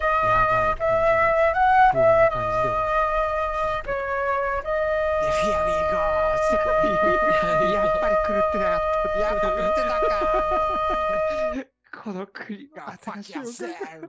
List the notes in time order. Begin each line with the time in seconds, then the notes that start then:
0.00 D#5
0.79 E5
1.53 F#5
1.94 E5
2.29 D#5
3.85 C#5
4.63 D#5